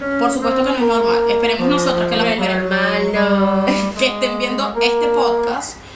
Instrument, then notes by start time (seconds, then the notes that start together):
bassoon
0.00 C#4
0.41 C4
0.79 A#3
1.58 F3
2.37 F#3
3.13 G3
3.94 G#3
4.74 A#3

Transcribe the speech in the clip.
por supuesto que no es normal. Esperemos nosotras que las No mujeres normal, no. que estén viendo este podcast,